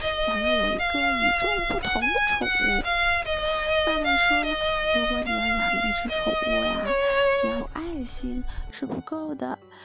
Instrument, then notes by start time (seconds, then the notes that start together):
violin
0.00 D#5
0.79 F5
1.82 F#5
2.01 G#5
2.42 F#5
2.84 F5
3.25 D#5
4.04 F5
4.43 D#5
5.26 F5
6.09 D#5
6.85 C#5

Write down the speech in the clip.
想要有一个与众不同的宠物。妈妈说：“如果你要养一只宠物呀，你要有爱心是不够的，